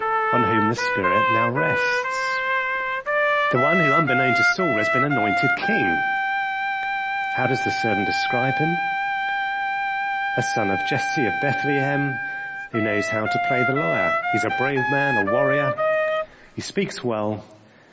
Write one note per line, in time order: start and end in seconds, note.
0.00 0.76 A4
0.76 1.02 B4
1.02 1.53 C5
1.55 2.03 B4
2.03 3.05 C5
3.05 3.54 D5
3.54 4.05 E5
4.06 4.57 F5
4.58 5.08 E5
5.09 5.60 F5
5.60 12.72 G5
12.73 13.23 E5
13.24 13.74 F5
13.74 14.22 E5
14.22 14.47 F5
14.48 14.74 G5
14.75 15.25 G#5
15.25 15.76 D5
15.77 16.27 D#5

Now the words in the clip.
on whom the Spirit now rests. The one who unbeknown to Saul has been anointed king. How does the servant describe him? A son of Jesse of Bethlehem who knows how to play the lyre. He's a brave man, a warrior. He speaks well